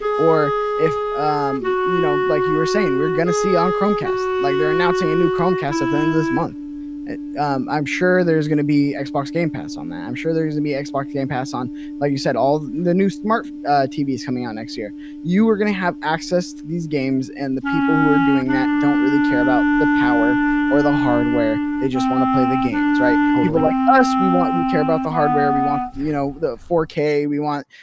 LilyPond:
\new Staff \with { instrumentName = "clarinet" } { \time 4/4 \tempo 4 = 74 gis'2 fis'2 | gis'4 fis'2 e'4 | d'1~ | d'1~ |
d'1~ | d'4.~ d'16 cis'4 d'4~ d'16~ | d'2. c'4 | d'4 c'2 b4 | }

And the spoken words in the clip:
Or if, um, you know, like you were saying, we're gonna see on Chromecast. Like they're announcing a new Chromecast at the end of this month. It- Um, I'm sure there's going to be Xbox Game Pass on that. I'm sure there's going to be Xbox Game Pass on, like you said, all the new smart uh, TVs coming out next year. You are going to have access to these games, and the people who are doing that don't really care about the power or the hardware. They just want to play the games, right? Totally. people like us we want we care about the hardware we want you know the 4k we want